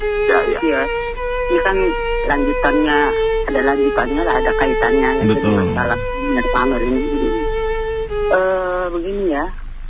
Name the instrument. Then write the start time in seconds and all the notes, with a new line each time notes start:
violin
0.00 G#4
0.56 A#4
1.15 B4
1.72 A#4
2.32 B4
2.88 A4
3.48 G#4
4.04 A4
5.76 B4
6.93 A4
8.08 G#4